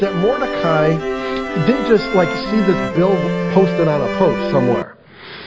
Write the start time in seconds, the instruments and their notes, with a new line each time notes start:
0.00 cello B3, viola D4, violin G4 D5
0.99 cello C4, viola C4, violin E5
1.46 cello B3, viola D4
1.93 cello A3, viola C4, violin C5 F5
2.44 cello G3, violin E5
2.90 cello F3, viola A4, violin D5
3.87 cello G3, viola G4, violin B4
4.37 viola F4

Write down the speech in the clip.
that Mordecai didn't just like see this bill posted on a post somewhere.